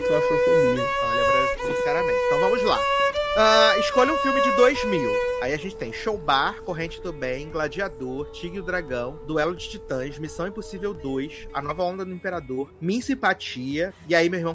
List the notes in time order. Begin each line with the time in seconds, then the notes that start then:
0.00 B4
0.75 C#5
1.57 B4
2.73 C#5
3.13 D5
3.92 C#5
4.73 B4
5.49 A4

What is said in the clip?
claustrofobia. Olha, Brasil, sinceramente. Então vamos lá. Ah, escolha um filme de 2000. Aí a gente tem Showbar, Corrente do Bem, Gladiador, Tigre e o Dragão, Duelo de Titãs, Missão Impossível 2, A Nova Onda do Imperador, Minha Simpatia, e aí, meu irmão,